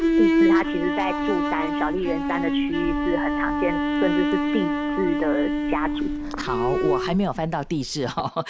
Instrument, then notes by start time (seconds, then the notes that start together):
viola
0.00 E4
0.63 D4
2.04 C#4
2.71 D4
6.46 F#4